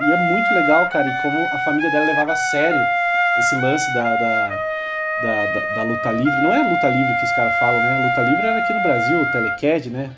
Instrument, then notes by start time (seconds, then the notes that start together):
trumpet
0.00 F5
0.90 F#5
1.79 G#5
2.27 F#5
2.69 F5
3.57 F#5
4.04 F5
4.49 D#5
6.24 F5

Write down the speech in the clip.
E é muito legal, cara, e como a família dela levava a sério esse lance da, da, da, da, da luta livre. Não é luta livre que os caras falam, né? Luta livre era aqui no Brasil, o Telecad, né?